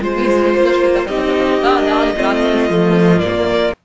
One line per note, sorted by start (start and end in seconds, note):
0.00 0.54 G#3
0.00 1.07 F4
0.00 1.07 C5
0.00 1.08 C5
0.54 1.07 A#3
1.07 1.61 C4
1.07 1.61 D#4
1.07 2.15 G4
1.07 3.20 D#5
1.61 2.15 A#3
1.61 2.15 D4
2.15 2.70 A3
2.15 2.69 C4
2.15 3.74 F4
2.69 3.22 F3
2.69 3.19 A3
3.19 3.72 A#3
3.19 3.74 A#3
3.19 3.73 D5